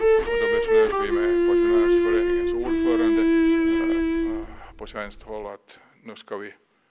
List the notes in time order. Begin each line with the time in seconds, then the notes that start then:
0.00 A4
0.26 A#4
0.66 A4
0.91 G4
1.08 F4
2.66 E4